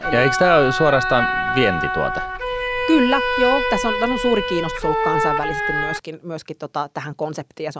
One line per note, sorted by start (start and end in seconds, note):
0.02 2.39 F#4
2.39 4.79 B4
4.82 5.41 A4
5.41 5.99 G#4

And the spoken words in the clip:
Eli- Ja eikö tämä ole suorastaan vientituote? Kyllä, joo. Tässä on, tässä on suuri kiinnostus ollut kansainvälisesti myöskin, myöskin tota, tähän konseptiin ja se